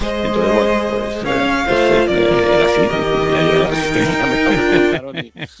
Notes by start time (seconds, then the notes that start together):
0.00 G#3 G#4 C5 D#5
1.24 C#4 C#5 F5
1.66 A3 F4 C5
2.06 A#3 A#4 D5
2.89 D#3 G4 D#5
3.29 G4
3.70 D#4 A#4 G5
4.12 D#4
4.54 D4 F4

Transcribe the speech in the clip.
Entonces, bueno, pues, eh, pues eh, era así. Y, ayer en la Resistencia me lo preguntaron y,